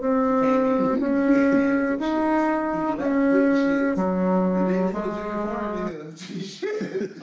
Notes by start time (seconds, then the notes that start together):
0.00 C4
0.99 C#4
1.99 D#4
2.98 C#4
3.96 F#3
4.92 G#3